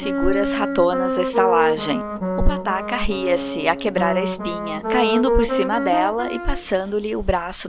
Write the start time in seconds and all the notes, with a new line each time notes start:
0.00 C#4
0.90 C4
1.32 A#3
1.76 G#3
2.19 F#3
2.63 G#3
3.07 C#3
3.95 F#3
4.37 G#3
4.82 A3
5.24 A#3
5.48 C4
5.71 C#4
5.90 D#4
6.17 F4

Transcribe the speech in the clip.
figuras ratonas da estalagem. O pataca ria-se a quebrar a espinha, caindo por cima dela e passando-lhe o braço